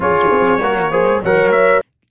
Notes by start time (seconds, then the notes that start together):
0.00 C#4 F4 G#4 C#5
0.30 C4
0.60 A#3 F#4 A#4
0.91 G#4 C5
1.22 F#3 A#4 C#5 F#5
1.51 E5